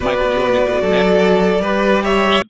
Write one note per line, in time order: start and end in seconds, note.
0.00 0.81 B3
0.00 1.61 F#4
0.00 0.81 B4
0.00 2.03 D5
0.81 1.59 F#3
0.81 1.61 A4
1.59 2.41 G3
1.59 2.42 G4
1.59 2.02 B4
2.03 2.42 C#5
2.03 2.42 E5